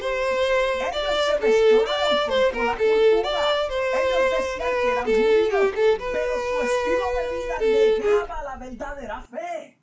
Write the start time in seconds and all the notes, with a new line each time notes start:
0.00 C5
0.92 D5
1.41 A4
1.86 D5
2.29 C5
2.53 A#4
2.78 A4
3.23 D5
3.69 C5
4.59 B4
5.05 A4
5.50 G4
5.75 A4
5.99 B4
7.58 A4
8.01 G#4